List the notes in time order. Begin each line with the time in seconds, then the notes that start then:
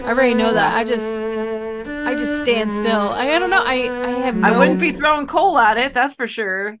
0.00 B3
0.61 A3
1.85 D4
2.48 G#3
3.10 A#3
3.72 B3
4.31 F#3